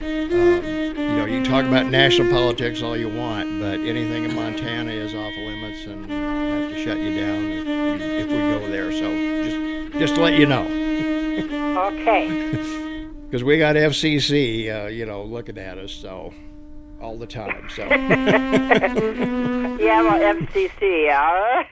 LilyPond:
\new Staff \with { instrumentName = "viola" } { \time 4/4 \tempo 4 = 94 dis'8 f'8 dis'8 d'8 c'4 f'4 | dis'1~ | dis'4. d'4 dis'4. | d'8 dis'8 d'8 dis'2 d'8~ |
d'8 dis'4. d'8 dis'4.~ | dis'8 d'2.~ d'8~ | d'1 | c'4. b16 a16 b4 e'4 | }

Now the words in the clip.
Um, you know, you can talk about national politics all you want, but anything in Montana is off limits, and I'll have to shut you down if we if we go there. So just just to let you know, Okay. because we got FCC, uh, you know, looking at us so all the time. So Yeah, well, FCC, yeah.